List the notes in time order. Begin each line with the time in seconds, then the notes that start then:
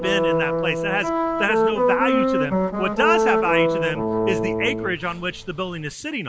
0.00 E3
1.01 E4
1.47 A3
1.74 B3
1.97 C4
2.50 F#3
2.71 G#3
2.96 A3
3.43 E3
3.93 A2